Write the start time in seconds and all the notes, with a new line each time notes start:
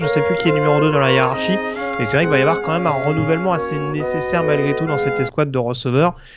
0.00 A#3 A#4 C#5 F5
0.43 A3 F4 C5
0.88 A#3 A#4 C#5
1.30 C4 D#4 G#4 D#5
1.75 C#4 F5
2.19 G#3 C4 F#5
2.62 C#4 F5
3.51 A#3 F#4 C#5
3.96 B3 D#5
4.41 A3
4.86 G#3 G#4 F5